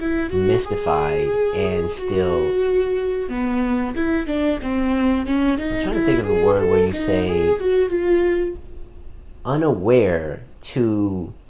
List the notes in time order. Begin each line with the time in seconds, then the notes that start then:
0.00 E4
0.29 F#4
0.64 G#4
1.97 F#4
3.29 B3
3.95 E4
4.26 D4
4.62 C4
5.26 C#4
5.57 D#4
5.93 E4
6.23 G#4
6.57 A4
6.92 D#4
7.27 G#4
7.59 F#4
7.89 F4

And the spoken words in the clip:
mystified and still I'm trying to think of the word where you say unaware to